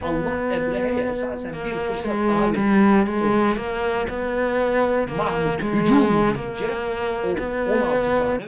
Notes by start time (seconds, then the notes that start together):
0.00 B3
1.53 A#3
2.03 G#3
2.56 G3
3.06 G#3
3.56 A#3
4.09 B3
5.08 A#3
5.61 G#3
6.35 A#3
7.38 B3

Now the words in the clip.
Allah Ebrehe'ye esasen bir fırsat daha veriyor ordusuna. Mahmut hücum deyince o 16 tane